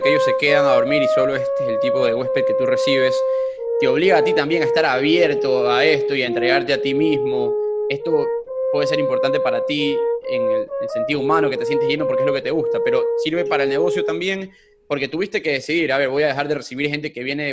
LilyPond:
\new Staff \with { instrumentName = "horn" } { \time 4/4 \tempo 4 = 135 c''4 cis''4 dis''4 cis''4~ | cis''4 c''2. | ais'4 a'4 ais'4 gis'4~ | gis'2 f'4 gis'4~ |
gis'2 ais'4 c''4~ | c''2 ais'4 c''4 | cis''8 dis''8 gis'4 ais'4 c''4 | ais'2 gis'2 | }